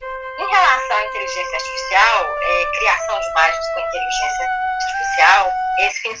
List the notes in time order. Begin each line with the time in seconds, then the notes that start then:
0.00 C5
1.95 D5
2.96 E5
3.93 F#5
4.92 G5
5.41 F#5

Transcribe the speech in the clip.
Em relação à inteligência artificial, é, criação de imagens com inteligência artificial, esse fim de